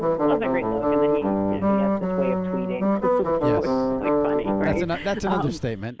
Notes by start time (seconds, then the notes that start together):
0.00 E3
0.17 D3
0.41 C3
0.60 A2
0.80 D3
1.20 G2
1.60 G3
2.00 F#3
2.79 G3
3.01 B3
3.23 E3
3.39 D3
3.63 C3
4.02 D3
4.43 G2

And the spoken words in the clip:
It wasn't a great look. And then he you know he has this way of tweeting. Yes. really funny. Right? That's an that's an Um, understatement.